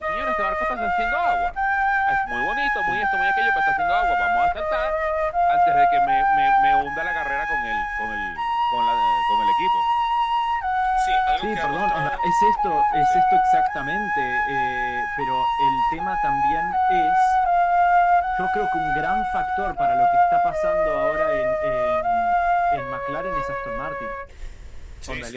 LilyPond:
\new Staff \with { instrumentName = "flute" } { \time 4/4 \tempo 4 = 79 dis''4 f''4 g''4 gis''4 | g''4 f''4 dis''4 f''4 | g''4 gis''2 ais''4~ | ais''2 fis''4 gis''4 |
ais''8 gis''8 fis''4 gis''2 | ais''4 gis''4 fis''4 f''4 | fis''2 f''4 dis''4~ | dis''4 f''4 cis''2 | }